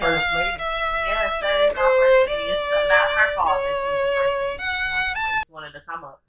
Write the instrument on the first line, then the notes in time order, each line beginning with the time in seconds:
violin
0.01 F5
0.58 E5
1.42 D5
1.76 C5
2.27 D5
3.46 C#5
4.58 F#5
5.15 A5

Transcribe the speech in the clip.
first lady. Yes, that is our first lady. It's uh, not her fault that she's the first lady. She just wanted some money. She wanted to come up.